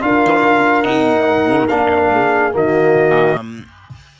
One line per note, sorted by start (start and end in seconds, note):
0.00 0.86 D4
0.00 0.83 F4
0.00 2.12 A#4
0.00 0.82 F5
0.82 1.68 D#4
0.82 1.70 D#4
0.82 1.67 F#5
1.68 2.54 A#3
1.68 2.52 D4
1.68 2.52 F5
2.12 2.55 G#4
2.52 3.37 D#3
2.52 3.36 A#3
2.52 3.37 F#4
2.52 3.37 D#5